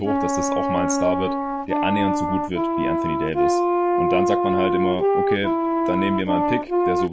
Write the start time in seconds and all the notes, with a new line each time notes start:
0.00 C#4
1.66 D4
2.50 E4
3.30 F4
4.96 G4
5.39 E4
6.23 D4
6.66 F4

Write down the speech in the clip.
hoch, dass das auch mal ein Star wird, der annähernd so gut wird wie Anthony Davis. Und dann sagt man halt immer, okay, dann nehmen wir mal einen Pick, der so